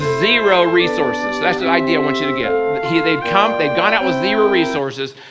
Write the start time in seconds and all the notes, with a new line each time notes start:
0.00 A3 E4 A4 C5
0.79 B3 D4 D5
1.21 G4
1.60 C4 E5
2.41 A3 A4 F5
2.82 F4
3.20 A#3 D5 G5
4.00 C4 E4 C5
4.39 A#4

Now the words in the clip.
zero resources. So that's the idea I want you to get. He, they'd come, they'd gone out with zero resources,